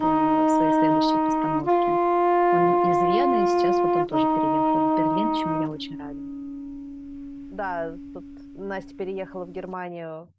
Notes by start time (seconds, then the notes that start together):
0.00 D#4
1.62 F4
4.08 D#4
5.68 C#4